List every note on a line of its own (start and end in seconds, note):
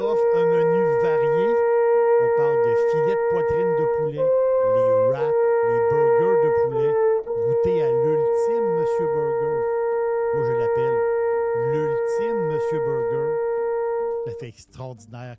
0.00 4.14 A#4
4.16 5.17 C5
5.17 6.71 A#4
6.71 7.23 A4
7.26 14.50 A#4